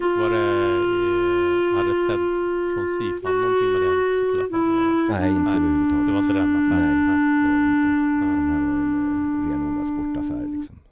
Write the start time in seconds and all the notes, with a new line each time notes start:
0.00 F4
3.22 F#4
4.49 E4
5.16 D4